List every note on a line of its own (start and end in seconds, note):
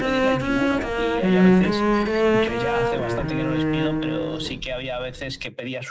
0.00 0.40 C4
0.40 0.81 C#4
0.82 1.22 A#3
1.22 1.63 F#3
1.65 2.06 G#3
2.06 2.47 A3
2.47 2.99 A#3
2.99 3.20 A#2
3.20 4.44 D#3